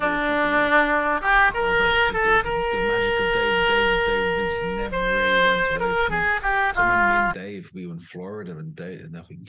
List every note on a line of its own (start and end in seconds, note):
0.00 1.21 D4
1.21 1.51 G4
1.54 2.13 A#4
2.13 2.43 A4
2.44 4.89 A#4
4.92 5.79 C5
5.79 6.09 A#4
6.09 6.40 G#4
6.42 6.73 G4
6.75 7.34 F4